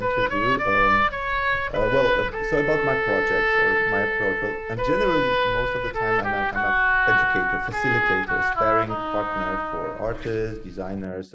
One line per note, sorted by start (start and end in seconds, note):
0.00 0.29 B4
0.29 0.58 C#5
0.58 1.11 D5
1.11 1.69 C#5
1.73 2.31 B4
2.32 4.77 A4
4.77 5.93 B4
5.94 6.23 A4
6.23 6.52 G4
6.54 7.70 F#4
7.72 8.27 G#4
8.27 8.55 F#4
8.55 8.84 E4
8.88 10.05 D#4